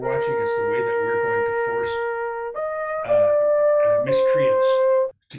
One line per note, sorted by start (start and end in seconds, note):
0.01 2.54 A#4
2.54 3.05 D#5
3.07 4.06 D5
4.06 5.08 C5